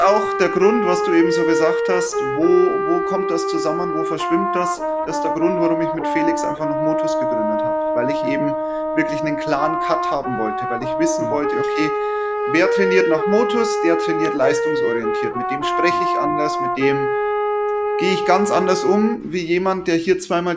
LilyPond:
\new Staff \with { instrumentName = "trombone" } { \time 4/4 \tempo 4 = 100 g'4 gis'4 ais'4. gis'8 | g'2. f'4 | dis'8 d'8 dis'4 d'4 dis'4~ | dis'1 |
f'4 fis'4 dis'4 gis'4~ | gis'4 ais'4 gis'2 | ais'4 gis'8 fis'8 f'2 | gis'1 | }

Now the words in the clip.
auch der Grund, was du eben so gesagt hast. Wo, wo kommt das zusammen? Wo verschwimmt das? Das ist der Grund, warum ich mit Felix einfach noch Motus gegründet habe. Weil ich eben wirklich einen klaren Cut haben wollte, weil ich wissen mhm. wollte, okay, wer trainiert nach Motus, der trainiert leistungsorientiert. Mit dem spreche ich anders, mit dem gehe ich ganz anders um, wie jemand, der hier zweimal